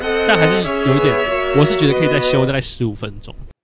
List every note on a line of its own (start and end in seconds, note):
0.00 0.62 C4
0.00 0.63 A4
0.00 0.64 D#5
0.00 0.62 F#5
0.62 0.93 C#4
0.62 1.25 G#4
0.62 1.88 C#5
0.62 1.87 E5
0.93 1.24 B3
1.26 1.88 A#3
1.26 2.50 F#4
1.88 2.50 B3
1.88 2.50 B4
1.88 2.51 D#5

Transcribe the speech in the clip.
但还是有一点，我是觉得可以再修大概十五分钟。